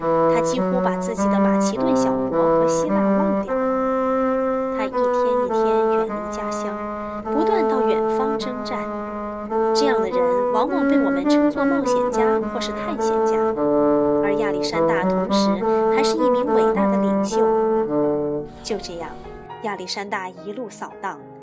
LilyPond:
\new Staff \with { instrumentName = "bassoon" } { \time 4/4 \tempo 4 = 104 e4 fis4 g4 c4 | e4 g4 c'2~ | c'8 b4 a4 gis4.~ | gis8 a2 gis4.~ |
gis8 a4 b4 cis'4 d'8 | cis'8 b8 a8 gis4 a4 d8~ | d4. e8 fis8 g8 a4 | b8 a8 g4 a4 d4 | }